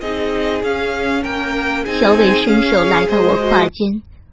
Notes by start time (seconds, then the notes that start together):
0.00 C4 D#4 G#4 D#5
0.63 C#4 F5
1.22 A#3 A#4 G5
1.82 C4 D#4 G#4 G#5
2.45 C#4 F5
2.75 G#4 C#5
3.07 G#3 C5 D#5
3.39 F#4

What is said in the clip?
小伟伸手来到我胯间，